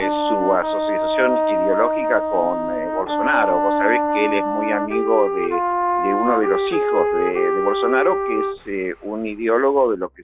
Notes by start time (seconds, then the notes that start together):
0.00 D4
0.61 D#4
3.07 D4
4.90 G4
5.50 F4
6.42 G4
6.72 G#4
7.34 G4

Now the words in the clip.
su asociación ideológica con Bolsonaro. Vos sabés que él es muy amigo de de uno de los hijos de, Bolsonaro, que es eh, un ideólogo de lo que